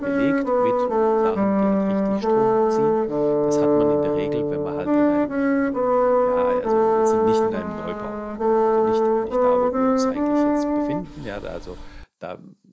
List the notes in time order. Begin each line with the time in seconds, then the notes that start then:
0.00 C#4
0.44 B3
0.88 A3
1.34 G3
2.21 A3
3.07 D3
4.84 D4
5.28 C#4
5.73 B3
6.63 A3
7.51 G#3
8.38 A3
9.30 B3
9.71 C4
10.14 D4